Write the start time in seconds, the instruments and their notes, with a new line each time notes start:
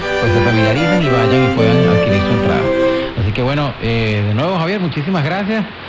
0.00 cello B3, viola G4, violin D5 G5
0.23 viola F4, violin B4
0.30 cello G3
0.48 cello A3, viola E4, violin C5
0.75 cello B3, viola D4, violin D5 F5
1.01 viola C4, cello C4, violin G4 E5
1.31 violin F5
1.55 cello F3, violin A4 D5
1.83 viola B3
1.98 viola A3
2.07 cello G3, viola B3, violin G4
2.59 cello C3, viola E4, violin C5